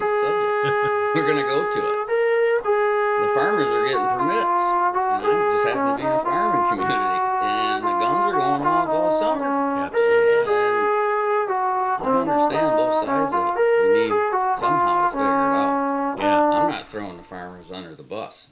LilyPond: \new Staff \with { instrumentName = "trombone" } { \time 4/4 \tempo 4 = 115 gis'1 | ais'4 gis'2~ gis'8 fis'8 | f'4. fis'8 gis'4 cis'8 dis'8 | f'4 fis'2 f'4 |
fis'8 f'8 dis'4 cis'4 ais'4 | gis'2 fis'4 c'8 d'8 | dis'4 cis'8 f'8 ais'4 gis'8 fis'8 | f'4 cis'2 d'4 | }